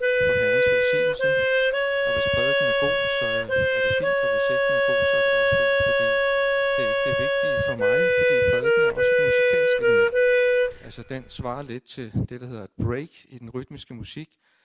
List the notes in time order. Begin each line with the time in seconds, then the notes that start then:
0.00 B4
1.19 C5
1.72 C#5
3.48 C5
4.02 C#5
7.78 B4
8.62 A#4
8.96 B4
9.81 A#4
10.12 B4